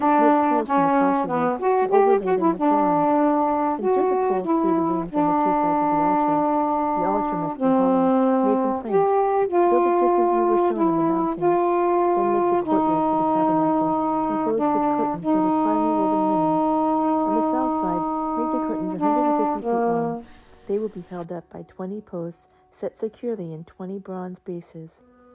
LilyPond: \new Staff \with { instrumentName = "saxophone" } { \time 4/4 \tempo 4 = 95 d'4 cis'4 b8 fis'8 g'8 fis'16 e'16 | d'2 fis'4 e'4 | d'1 | c'2 g'4 f'4~ |
f'4 e'4 f'2 | dis'2. d'4 | dis'1~ | dis'2 d'4 ais4 | }